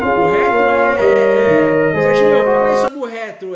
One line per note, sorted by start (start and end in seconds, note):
0.00 0.50 C#4
0.00 0.97 F4
0.00 0.52 G#4
0.00 0.98 F5
0.51 0.99 A#3
0.51 1.94 C#5
0.97 1.46 G3
0.97 1.94 A#4
0.97 2.88 D#5
1.46 1.93 D#3
1.93 2.88 G#3
1.93 2.42 G#4
1.93 2.88 C5
2.45 2.88 F#4